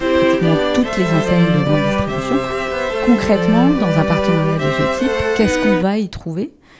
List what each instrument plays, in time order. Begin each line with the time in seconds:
0.00 cello C4, viola E4, violin G4 C5
0.40 cello B3, viola D4, violin D5
0.81 cello A3, viola A4, violin C5 E5
1.05 cello G3
1.25 cello F3, violin D5
1.65 cello G3, viola G4, violin B4
2.06 cello C3, violin C5 E5
2.51 cello C4
2.71 cello B3
2.89 cello A3, viola A4
3.13 cello G3
3.34 cello F3, violin D5
3.74 cello G3, viola G4, violin B4
4.57 cello C4, violin C5 E5
4.98 cello A3, viola A4, violin F#5
5.41 cello B3, viola D#4, violin B4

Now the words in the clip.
pratiquement toutes les enseignes de grande distribution. Concrètement, dans un partenariat de ce type, qu'est-ce qu'on va y trouver